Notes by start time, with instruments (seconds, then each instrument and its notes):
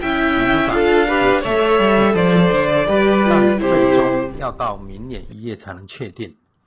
0.00 cello C#4, viola E4, violin E5 G5
0.69 cello D4, viola F4, violin A4 F5
1.07 viola G4, violin B4
1.40 cello A3, viola A4, violin C#5 E5
1.79 cello G3
2.14 cello F3, violin C5 D5
2.51 cello D3
2.86 cello G3, viola G4, violin B4
3.25 viola F4
3.57 cello C3, viola E4, violin G4 C5